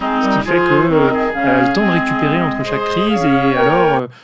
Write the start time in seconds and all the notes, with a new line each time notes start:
0.00 G#3 C4 D#4 G#4
0.19 G3 A#4
0.44 F3 F4 G#4 C5
0.87 D#3 C4 A#4 C#5
1.09 G#4 D#5
1.33 C#3 C#4 F5
1.76 G#3 C4 D#5
2.63 G#4 C5
3.09 C#4 C#5 F5
3.55 A#3 A#4 G5